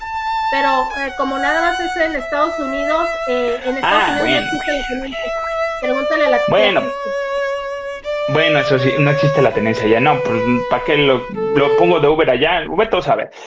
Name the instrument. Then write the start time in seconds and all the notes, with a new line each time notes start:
violin
0.00 A5
0.90 G#5
1.07 F#5
2.18 E5
3.61 F#5
5.12 E5
5.82 D5
6.55 C#5
8.04 D5
8.76 C#5
9.51 B4
11.34 A4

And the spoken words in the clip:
Pero eh, como nada más es en Estados Unidos, eh, en Estados ah, Unidos no existe la tenencia. Pregúntale a la bueno. Cristi. Bueno, eso sí, no existe la tenencia ya, no, pues ¿para qué lo, pongo de Uber allá? Uber todo sabe.